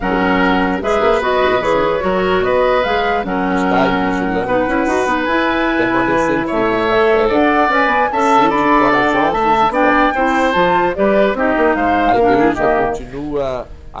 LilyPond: <<
  \new Staff \with { instrumentName = "flute" } { \time 4/4 \tempo 4 = 148 fis''2 e''4 dis''4 | cis''2 dis''4 f''4 | fis''1~ | fis''4 gis''2. |
e''2 fis''4 gis''4 | a''4 b''4 fis''8 g''8 a''4 | g''2 a''4 d''4 | dis''4 f''2 dis''4 | }
  \new Staff \with { instrumentName = "oboe" } { \time 4/4 ais'2 b'2~ | b'4 ais'4 b'2 | ais'2. b'4~ | b'1 |
cis''2 d''2 | e''4 d''2 e''4 | d''4 c''2 b'4 | g'4 c''4 ais'8 gis'8 g'4 | }
  \new Staff \with { instrumentName = "clarinet" } { \time 4/4 cis'2 gis'4 fis'4 | gis'4 fis'2 gis'4 | cis'2. dis'8 e'8 | fis'8 dis'8 e'2.~ |
e'4 a'2 b'4 | a'1 | d'4 e'4 f'4 g'4 | dis'2 d'4 ais4 | }
  \new Staff \with { instrumentName = "bassoon" } { \time 4/4 fis2 gis8 ais8 b4 | e4 fis4 b4 gis4 | fis2. b8 cis'8 | dis'8 b8 e'2 e4 |
a2 d'4 cis'8 b8 | cis'4 d'2 a4 | b4 c'4 f4 g4 | c'8 ais8 gis4 ais4 dis4 | }
>>